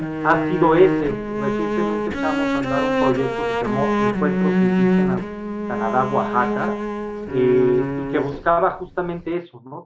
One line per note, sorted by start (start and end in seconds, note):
0.00 1.03 D#3
1.07 2.11 G#3
2.14 2.63 C#4
2.63 3.15 C4
3.15 3.65 A#3
3.65 4.14 G#3
4.14 5.17 F#3
5.20 7.27 G#3
7.27 8.30 C#3